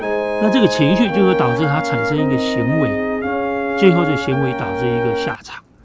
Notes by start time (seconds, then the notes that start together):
0.00 G#3 D#4 C5 G#5
1.04 A#3 G5
1.10 C#4 A#4
1.61 F5
2.15 C4 D#4 D#5
2.72 G#4
3.21 C#4 F5
4.27 A#3 A#4 G5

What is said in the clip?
那这个情绪就会导致他产生一个行为。最后，这行为导致一个下场，